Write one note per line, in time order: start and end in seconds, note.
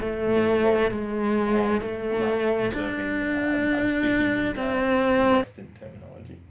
0.00 0.90 A3
0.90 1.81 G#3
1.81 2.71 A3
2.73 4.55 D4
4.55 5.44 C4